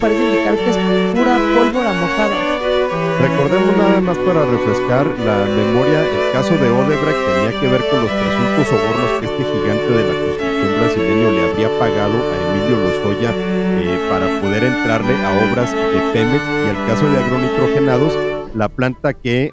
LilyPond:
<<
  \new Staff \with { instrumentName = "violin" } { \time 4/4 \tempo 4 = 104 cis''4 d''4 e''4 fis''4 | d''4 cis''2 b'4~ | b'4 d''2. | e''4 d''4 e''2 |
d''2 e''4 cis''4 | d''1 | e''4 fis''4 g''4 e''4 | fis''4 e''2 d''4 | }
  \new Staff \with { instrumentName = "violin" } { \time 4/4 a'2 b'4 cis''4~ | cis''8 b'4. ais'4 fis'4~ | fis'4 b'2. | c''4 d''2 cis''4 |
a'1~ | a'1~ | a'2 b'4 a'4~ | a'4 b'4 a'2 | }
  \new Staff \with { instrumentName = "viola" } { \time 4/4 e'4 fis'4 e'4 cis'4 | d'8 fis'8 g'8 cis'8 fis'8 e'8 d'4~ | d'4 fis'2 g'4~ | g'4. a'8 b'4 a'8 g'8 |
fis'2 cis'8 d'8 e'4 | fis'1 | cis'4 d'2 cis'4 | d'2 cis'4 fis'4 | }
  \new Staff \with { instrumentName = "cello" } { \time 4/4 a4 fis4 gis4 ais4 | b4 e4 fis4 b,4~ | b,4 b8 c'8 b8 a8 g4 | c'4 g8 a8 g4 a4 |
d2 a2 | d2. fis4 | a4 d'4 g4 a4 | d4 g4 a4 d4 | }
>>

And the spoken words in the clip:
parece indicar que es pura pólvora mojada. Recordemos nada más para refrescar la memoria, el caso de Odebrecht tenía que ver con los presuntos sobornos que este gigante de la construcción brasileño le habría pagado a Emilio Lozoya eh, para poder entrarle a obras de Pemex y el caso de agronitrogenados, la planta que